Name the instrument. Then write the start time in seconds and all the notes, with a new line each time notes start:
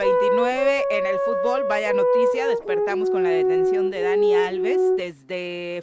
horn
0.01 B4
0.54 C#5
1.85 B4
2.34 A#4
2.65 G#4
2.88 F#4
3.95 G#4
4.50 F#4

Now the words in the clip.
29 en el fútbol, vaya noticia, despertamos con la detención de Dani Alves. Desde